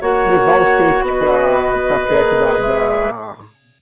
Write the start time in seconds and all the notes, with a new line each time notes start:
0.00 A#3 F#4 C#5 F#5
1.01 B3 B4 D#5
2.07 A#3 G#4
2.59 G#3 E5